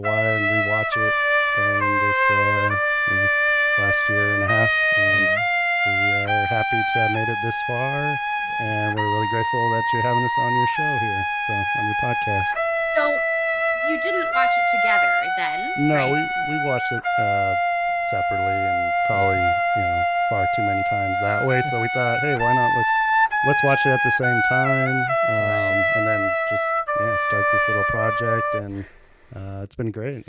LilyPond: \new Staff \with { instrumentName = "trumpet" } { \time 4/4 \tempo 4 = 67 e''4 d''4 c''4 d''4~ | d''4 dis''4 f''4 g''4 | gis''2 ais''2 | gis''2 e''2 |
f''4 fis''2 f''4~ | f''1 | fis''4 a''4 gis''4 fis''8 e''16 fis''16 | e''2 d''2 | }